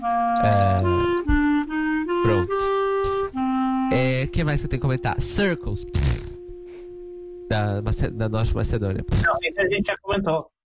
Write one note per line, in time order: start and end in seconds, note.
0.00 0.82 A#3
0.82 1.23 F4
1.24 1.65 D4
1.66 2.05 D#4
2.05 2.46 F4
2.47 3.29 G4
3.33 4.13 C4
4.13 9.88 F4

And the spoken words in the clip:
Eh, pronto. O que mais que eu tenho que comentar? Circles. Da, Mace- da Norte Macedônia. Não, isso a gente já comentou.